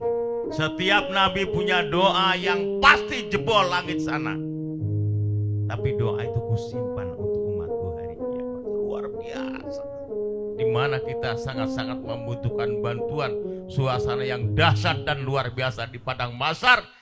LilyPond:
\new Staff \with { instrumentName = "tuba" } { \time 4/4 \tempo 4 = 125 ais4 dis'4 cis'4 gis4 | f4 g4 gis4 cis4 | dis2 gis,2 | gis4 ais4 b4 gis4 |
ais4 b4 gis4 ais8 c'8 | cis'4 gis4 a4 ais4 | c'4 cis'4 gis4 ais8 gis8 | fis4 gis4 gis,4 cis4 | }